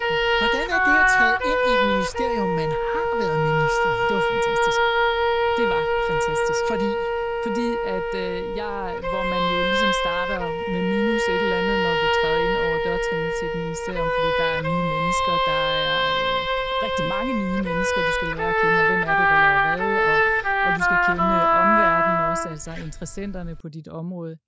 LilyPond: \new Staff \with { instrumentName = "oboe" } { \time 4/4 \tempo 4 = 85 ais'4 fis'4 b'4 ais'4~ | ais'1~ | ais'1~ | ais'8. c''2 ais'4~ ais'16~ |
ais'2.~ ais'8. b'16~ | b'8. c''2.~ c''16~ | c''4 b'4 a'4 g'4 | a'4 g'8 f'8 e'2 | }